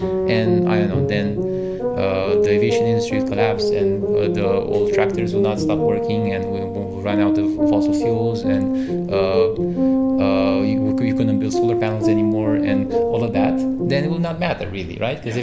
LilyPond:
\new Staff \with { instrumentName = "tuba" } { \time 4/4 \tempo 4 = 135 fis4 f4 cis4 fis4 | b4 gis4 ais4 c'8 ais8 | gis8 g8 gis8 f8 ais8 gis8 g8 f8 | g8 dis8 ais2. |
dis'4 d'4 ais4 c'4 | f8 g8 a8 f8 c'2~ | c'2 f'4 e'4 | d'8 c'8 ais4 c'4 f4 | }